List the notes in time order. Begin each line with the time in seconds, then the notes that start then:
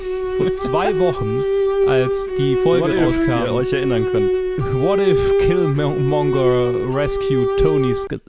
0.00 F#4
0.57 G4
0.85 F#4
1.14 G4
2.27 F#4
2.83 E4
3.47 F#4
4.59 G4
5.75 F#4
6.92 G4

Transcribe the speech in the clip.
Vor zwei Wochen, als die Folge What if rauskam. ihr euch erinnern könnt. What if Killmonger rescued Tony,